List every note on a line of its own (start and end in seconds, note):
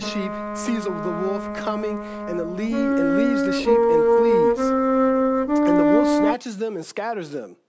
0.00 2.69 G#3
2.69 3.60 C#4
3.64 4.55 A#3
4.55 5.46 C4
5.47 6.34 D4